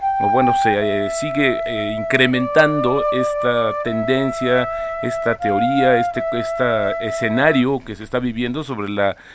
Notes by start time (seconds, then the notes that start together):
0.00 G5
0.78 E5
2.32 D5
3.84 E5
5.38 F5
6.13 E5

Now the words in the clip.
o bueno, se eh, sigue eh, incrementando esta tendencia, esta teoría, este esta escenario que se está viviendo sobre la